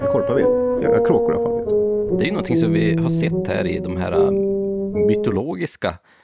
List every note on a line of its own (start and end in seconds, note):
0.00 0.39 C#4
0.40 0.81 B3
0.83 1.65 A#3
1.65 2.06 G#3
2.10 2.48 F#3
2.48 3.30 E3
3.30 4.12 F#3
4.12 4.93 G3
4.93 5.34 G#3